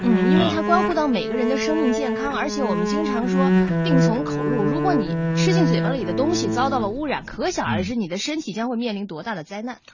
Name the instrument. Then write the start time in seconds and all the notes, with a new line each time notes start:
cello
0.00 F#3
0.45 G#3
0.91 A3
2.30 G#3
3.21 F#3
3.69 E3
4.15 D3
5.05 E3
5.98 A2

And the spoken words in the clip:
嗯，因为啊它关乎到每个人的生命健康，而且我们经常说病从口入，如果你吃进嘴巴里的东西遭到了污染，可想而知你的身体将会面临多大的灾难。